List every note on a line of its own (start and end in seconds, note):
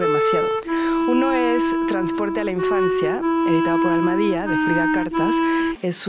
0.00 0.64 A4
0.64 2.55 E4
2.55 3.18 F#4
3.18 4.42 E4
4.42 5.06 D#4
5.10 5.74 E4